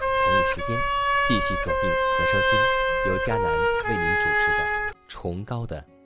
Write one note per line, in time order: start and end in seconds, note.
0.00 0.55 C5
0.58 1.67 C#5
1.67 3.29 C5
3.29 3.83 A#4
3.83 4.92 G#4